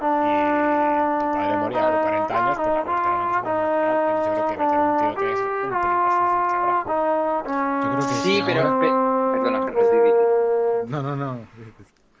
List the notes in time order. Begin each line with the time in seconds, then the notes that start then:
0.00 D4
1.73 D#4
2.33 F4
2.57 D#4
2.86 F4
3.44 D#4
4.57 D4
5.16 G4
5.71 F4
6.87 D#4
7.45 C#4
8.58 C4
9.73 A#3